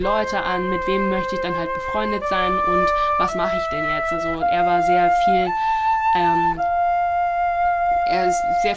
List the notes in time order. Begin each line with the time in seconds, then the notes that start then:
0.02 C5
2.21 D5
3.27 E5
4.39 F5
5.45 A5
6.57 F5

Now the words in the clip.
Leute an, mit wem möchte ich dann halt befreundet sein und was mache ich denn jetzt? Also er war sehr viel, ähm, er ist sehr